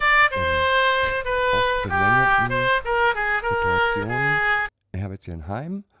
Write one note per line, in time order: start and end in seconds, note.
0.00 0.30 D5
0.30 1.24 C5
1.24 1.87 B4
1.89 2.49 G4
2.49 2.80 C5
2.84 3.14 A#4
3.14 3.42 G#4
3.42 4.05 A#4
4.08 4.69 G#4